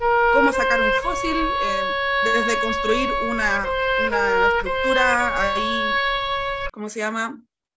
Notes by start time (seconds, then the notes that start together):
0.00 A#4
0.52 C5
1.01 C#5
3.63 C5
4.10 A#4
4.65 C5
5.18 C#5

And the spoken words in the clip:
cómo sacar un fósil, eh, desde construir una, una estructura ahí, ¿cómo se llama?